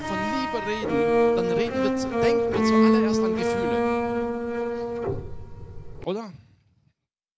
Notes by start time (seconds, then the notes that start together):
0.00 D#4
0.88 A#3
1.69 C4
2.11 A#3
2.54 A3
3.37 A#3